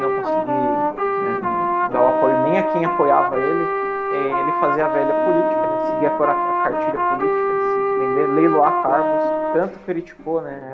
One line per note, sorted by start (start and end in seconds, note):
0.00 0.24 G4
0.24 0.46 D#4
0.46 0.94 D4
0.97 1.42 G4
1.42 1.90 F4
1.91 2.84 D#4
2.84 3.32 F4
3.32 4.28 G4
4.30 4.78 F4
4.80 6.22 D#4
6.22 6.70 F4
6.71 6.95 D#4
6.95 7.19 F4
7.19 8.62 G4
8.62 8.86 F4
8.90 9.62 D#4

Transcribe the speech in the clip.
não conseguir né, dar o apoio nem a quem apoiava ele, é ele fazer a velha política, né, seguir a, cartilha política, de vender, leiloar cargos. Tanto criticou, né,